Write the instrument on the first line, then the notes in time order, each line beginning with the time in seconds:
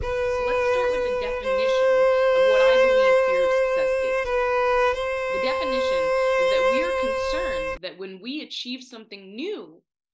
violin
0.02 B4
1.43 C5
4.25 B4
4.94 C5